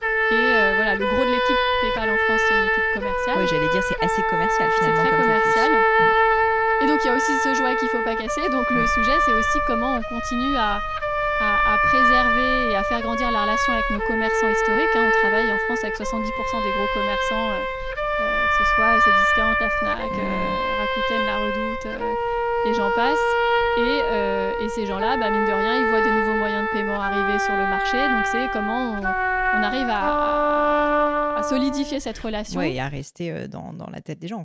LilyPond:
\new Staff \with { instrumentName = "oboe" } { \time 4/4 \tempo 4 = 60 a'4 b'4 a'4 b'4 | a'1~ | a'16 d''4.~ d''16 dis''4 d''4~ | d''4 cis''4 a'2 |
c''2 d''2 | c''2 ais'2~ | ais'4 a'2 g'4~ | g'4 fis'4 d'2 | }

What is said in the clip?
Et voilà, le gros de l'équipe PayPal en France, c'est une équipe commerciale. Oui, j'allais dire, c'est assez commercial finalement. C'est très commercial. Mm. Et donc, il y a aussi ce joie qu'il faut pas casser. Donc, le sujet, c'est aussi comment on continue à, à, préserver et à faire grandir la relation avec nos commerçants historiques. Hein. On travaille en France avec 70% des gros commerçants, euh, euh, que ce soit Cdiscount, la Fnac, mmh. euh, Rakuten, La Redoute, et j'en passe. Et, et ces gens-là, bah, mine de rien, ils voient des nouveaux moyens de paiement arriver sur le marché. Donc, c'est comment on, on arrive à, à solidifier cette relation. Oui, et à rester euh, dans, dans, la tête des gens.